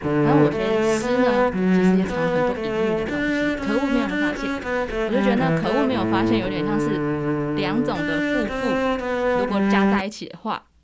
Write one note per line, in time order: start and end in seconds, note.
0.03 0.52 D3
0.52 1.01 A3
1.01 1.52 B3
1.52 2.04 F#3
2.09 2.55 B3
2.55 3.07 A3
3.09 3.58 D4
3.58 4.09 C#4
4.09 4.35 D4
4.36 4.62 C#4
4.62 4.88 B3
4.90 5.11 A3
5.11 5.37 G3
5.39 5.63 E3
5.63 5.89 A3
5.90 6.41 A2
6.45 7.95 D3
7.95 8.46 D4
8.48 8.99 C4
8.99 9.48 B3
9.48 9.99 G3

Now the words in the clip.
然后我些诗呢，其实也藏了很多隐喻的东西，可恶，没有人发现。我就觉得那可恶没有发现，有点像是两种的负负，如果加在一起的话。